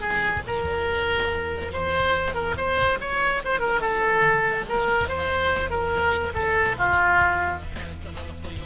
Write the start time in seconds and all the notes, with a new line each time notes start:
0.00 G#4
0.47 A#4
1.72 C5
2.34 A#4
2.57 C5
3.00 C#5
3.44 C5
3.59 A#4
3.80 A4
4.68 A#4
5.08 C5
5.69 A#4
6.34 A4
6.77 F4